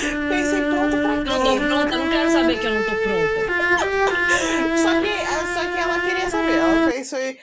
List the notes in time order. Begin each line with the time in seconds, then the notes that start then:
0.00 D4
1.26 C4
1.57 D4
1.89 E4
2.53 A4
3.48 F4
3.79 G4
4.10 F4
4.40 E4
5.05 F4
6.31 E4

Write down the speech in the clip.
Pensei, pronta pra Eu não quê? tô pronta, não quero saber que eu não tô pronta. Só que, só que ela queria saber. Ela pensou,